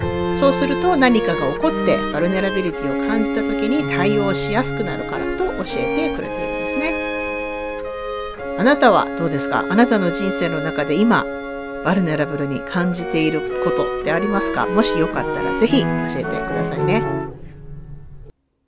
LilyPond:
<<
  \new Staff \with { instrumentName = "oboe" } { \time 4/4 \tempo 4 = 111 c''2 cis''4 dis''4 | c''4 f''2.~ | f''2~ f''8 g''4 gis''8~ | gis''2~ gis''8 dis''4 f''8~ |
f''1~ | f''1 | fis''4 dis''4 cis''4 b'4 | ais'4 gis'4 fis'4 a'4 | }
  \new Staff \with { instrumentName = "horn" } { \time 4/4 a'2 ais'2 | gis'1~ | gis'2~ gis'8 ais'4 c''8~ | c''2.~ c''8 cis''8~ |
cis''1~ | cis''1~ | cis''4 b'4 ais'4 gis'4 | fis'4 e'4 cis'4 fis'8 e'8 | }
  \new Staff \with { instrumentName = "viola" } { \time 4/4 f'2. dis'4~ | dis'4 cis'2.~ | cis'4 dis'8 f'8 dis'8 cis'4 dis'8~ | dis'2~ dis'8 gis'4.~ |
gis'1~ | gis'1 | fis'2~ fis'8 e'8 dis'4~ | dis'8 cis'8 b4 a8 gis8 fis4 | }
  \new Staff \with { instrumentName = "double bass" } { \time 4/4 f2 ais8 gis8 g4 | gis4 cis'2 cis4~ | cis4. cis'8 c'8 ais4 gis8~ | gis2.~ gis8 cis'8~ |
cis'1~ | cis'2.~ cis'8 b8 | ais4 b4 fis4 gis4 | dis4 e4 fis8 e8 d8 cis8 | }
>>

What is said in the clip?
そうすると何かが起こってバルネラビリティを感じた時に対応しやすくなるからと教えてくれているんですね。あなたはどうですか？あなたの人生の中で今、バルネラブルに感じていることってありますか？もしよかったらぜひ教えてくださいね。